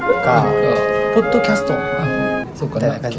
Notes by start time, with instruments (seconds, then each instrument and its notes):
0.00 tuba C#4, trombone F4, horn G#4, trumpet F5
0.20 trombone G4, horn A#4
0.40 tuba G#3, trombone G#4, horn C5, trumpet D#5
1.21 tuba C#4, horn C#5, trumpet F5
1.68 trumpet F#5
2.03 tuba C4, horn D#5, trumpet G#5